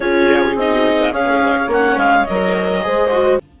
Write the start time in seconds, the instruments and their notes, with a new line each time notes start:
0.00 bassoon C#4, viola F4, horn G#4, clarinet C#5
0.55 bassoon C4, viola D#4, clarinet D#5
1.11 bassoon C#4, viola G#4, horn C#5, clarinet F5
1.67 bassoon A#3, viola C#4, clarinet F#5
1.97 bassoon G#3, clarinet F5
2.25 bassoon F#3, viola A#4, clarinet D#5
2.82 bassoon G#3, viola G#4, horn C5
3.12 viola F#4